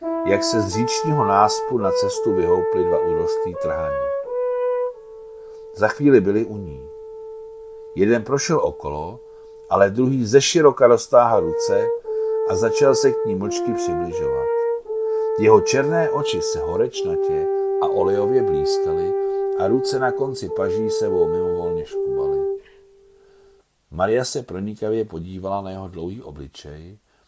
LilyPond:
\new Staff \with { instrumentName = "horn" } { \time 4/4 \tempo 4 = 85 e'4 a'4. b'8 a'4~ | a'4 cis''4 b'4 a'4~ | a'1~ | a'1 |
ais'4 a'2 f'4 | ais'4 a'2. | g'1~ | g'4 a'2 g'4 | }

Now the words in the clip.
jak se z říčního náspu na cestu vyhouply dva urostlí trhaní. Za chvíli byli u ní. Jeden prošel okolo, ale druhý ze široka roztáhl ruce a začal se k ní mlčky přibližovat. Jeho černé oči se horečnatě a olejově blízkaly a ruce na konci paží sebou mimovolně škubaly. Maria se pronikavě podívala na jeho dlouhý obličej,